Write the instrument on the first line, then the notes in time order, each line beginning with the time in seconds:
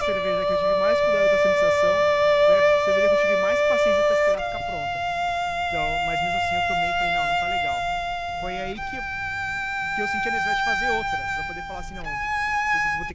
violin
0.00 D5
4.38 F5
8.76 G5
12.04 G#5